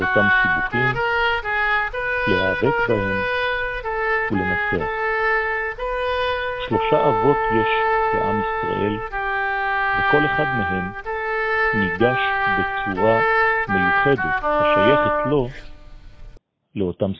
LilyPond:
\new Staff \with { instrumentName = "oboe" } { \time 4/4 \tempo 4 = 125 fis'4. gis'8 ais'4 gis'4 | b'4. ais'8 b'2 | a'4 gis'4 a'2 | b'2 a'2~ |
a'2. g'4~ | g'2. a'4~ | a'4 g'2 a'4~ | a'8 g'4 fis'8 d'2 | }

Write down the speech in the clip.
אותם סיבוכים, להיאבק בהם ולנצח. שלושה אבות יש לעם ישראל, וכל אחד מהם ניגש בצורה מיוחדת השייכת לו לאותם